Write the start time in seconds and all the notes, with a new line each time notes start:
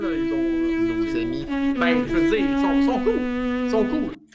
0.01 E4
1.48 C#4
1.76 B3
2.09 E4
2.36 C#4
2.93 B3